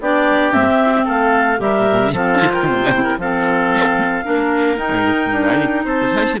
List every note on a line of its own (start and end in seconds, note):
0.00 0.53 B3
0.00 0.52 D4
0.00 1.04 G4
0.00 0.52 D5
0.52 1.57 C4
0.52 1.06 C4
0.52 1.05 E5
1.04 1.59 A3
1.04 1.58 A4
1.04 1.61 F5
1.57 2.12 G3
1.57 2.10 G4
1.57 2.12 A#4
1.57 2.14 E5
2.12 2.65 F3
2.12 2.38 C4
2.12 2.52 A4
2.12 2.52 F5
2.38 2.91 F4
2.52 2.64 A#4
2.52 3.18 G5
2.64 3.17 C3
2.64 3.03 C5
2.92 3.18 E4
3.03 3.16 A#4
3.17 4.23 F3
3.17 4.23 C4
3.17 4.24 A4
3.17 4.77 F5
4.23 4.76 A#3
4.23 4.77 D4
4.23 5.84 A#4
4.76 5.29 D#4
4.76 6.37 D#4
4.76 5.84 G5
5.32 5.85 D4
5.84 6.37 C4
5.84 6.37 C5
5.84 6.37 A5